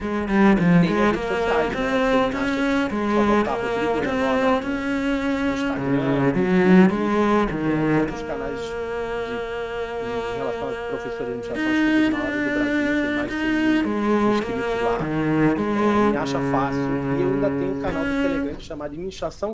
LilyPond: \new Staff \with { instrumentName = "cello" } { \time 4/4 \tempo 4 = 104 gis8 g8 f8 gis8 ais4 c'4 | cis'4 gis4 ais4 c'4 | cis'2 cis4 fis4 | gis4 dis4 ais2~ |
ais1 | dis'4 d'2 dis'4 | gis4 ais4 dis4 gis4 | cis2. cis'4 | }